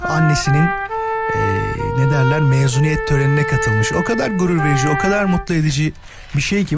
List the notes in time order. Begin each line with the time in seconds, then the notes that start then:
0.00 F4
0.43 G4
0.89 A4
1.77 A#4
2.72 A4
4.55 G4